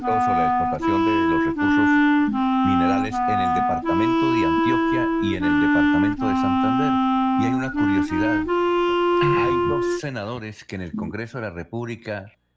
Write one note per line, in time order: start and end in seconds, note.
0.00 0.77 B3
0.79 1.55 E4
1.55 2.30 D4
2.30 3.07 C4
3.09 3.82 B3
3.82 5.36 E4
5.38 6.15 D4
6.17 7.71 C4
7.72 8.06 D4
8.06 8.44 D#4
8.45 9.99 F4